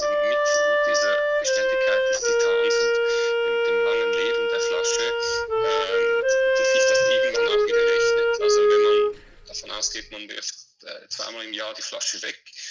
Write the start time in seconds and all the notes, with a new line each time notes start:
0.00 D5
1.44 C5
2.21 A#4
5.48 A4
5.88 A#4
6.22 C5
7.33 A#4
7.49 G#4
7.68 A#4
8.38 G#4